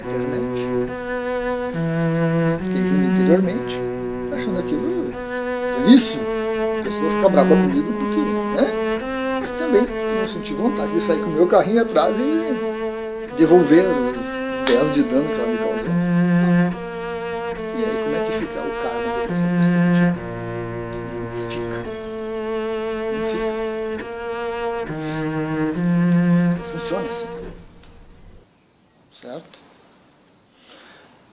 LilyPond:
\new Staff \with { instrumentName = "cello" } { \time 4/4 \tempo 4 = 70 b,4 b4 e4 fis4 | b,2 b4 a4 | gis8 fis8 gis4 a8 c'8 b8 a8 | gis4. a2 b8~ |
b8 c'4 a4 f4 ais8~ | ais8 a4 ais4 f4 ais,8~ | ais,4. a2~ a8 | ais4 dis4 f4 ais4 | }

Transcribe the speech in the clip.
internet. Fiquei rindo interiormente, achando aquilo estranhíssimo. Pessoa fica braba comigo porque, né? Mas também não senti vontade de sair com o meu carrinho atrás e devolver os 10 de dano que ela me causou. Não. E aí, como é que fica o karma dentro dessa perspectiva? Não fica. Não fica. Funciona assim. Certo?